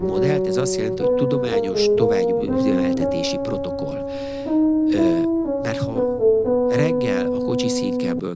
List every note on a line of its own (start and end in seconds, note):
0.00 0.99 F#3
0.99 1.49 B3
1.51 1.73 A#3
1.73 1.97 G#3
1.97 2.46 A#3
2.47 2.97 C4
2.99 4.46 C#4
4.46 4.95 D#4
4.97 5.45 E4
5.45 5.94 C#4
5.95 6.19 B3
6.19 6.43 A3
6.44 8.18 B3